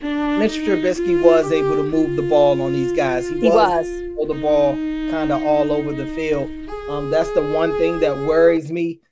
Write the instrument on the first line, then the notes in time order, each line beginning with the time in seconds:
viola
0.02 D4
0.47 D#4
0.95 F4
1.42 G4
1.91 F4
4.29 D#4
6.68 G#4